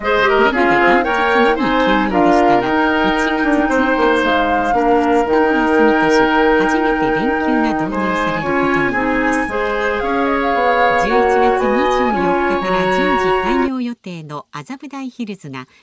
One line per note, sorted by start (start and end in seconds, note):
0.00 0.51 G#3
0.00 0.22 G#4
0.00 0.29 C5
0.00 0.52 D#5
0.22 0.49 G4
0.29 0.52 A#4
0.51 0.77 C#4
0.51 1.03 F4
0.51 1.04 G#4
0.51 1.04 F5
0.79 1.06 C4
1.03 1.57 A#3
1.03 1.56 A#4
1.03 1.55 C#5
1.03 1.56 G5
1.55 2.10 C4
1.55 2.10 D#4
1.55 2.08 C5
1.55 2.11 G#5
2.10 2.63 D4
2.10 2.63 F4
2.10 3.68 A#4
2.10 2.60 F5
2.60 3.42 D#4
2.60 4.72 D#4
2.60 4.18 G5
3.43 3.68 D4
3.68 3.95 C4
3.68 4.74 C5
3.96 4.23 A#3
4.23 4.72 G#3
4.23 5.28 F5
4.72 5.25 A#3
4.72 5.25 D4
4.72 7.90 A#4
5.25 7.36 D#3
5.25 8.41 D#4
5.25 7.91 G5
7.39 7.90 D#4
7.90 8.42 G#3
7.90 8.40 C5
7.90 10.00 G#5
8.40 8.93 C#4
8.40 8.94 F4
8.40 8.91 C#5
8.91 9.46 C4
8.91 9.47 D#4
8.91 9.44 G#4
9.47 10.00 G#3
9.47 11.05 G#4
9.47 10.03 C5
10.00 10.54 C#4
10.00 11.59 C#5
10.00 10.25 F5
10.25 10.38 D#5
10.42 11.07 F5
10.54 11.06 B3
11.05 11.57 A#3
11.05 12.11 F#4
11.05 11.59 F#5
11.57 12.10 B3
11.57 12.12 D#5
11.57 12.61 G#5
12.11 12.60 C#4
12.11 12.62 F4
12.11 13.68 C#5
12.60 13.13 F#3
12.60 13.41 F#4
12.60 13.67 A#5
13.16 13.68 F#4
13.43 13.68 F4